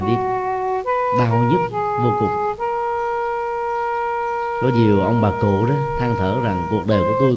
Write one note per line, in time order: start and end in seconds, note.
0.00 0.84 F#4
0.84 1.26 B4
1.28 1.69 A#4
1.69 2.55 G#4
2.57 6.86 A#4
6.89 7.31 C5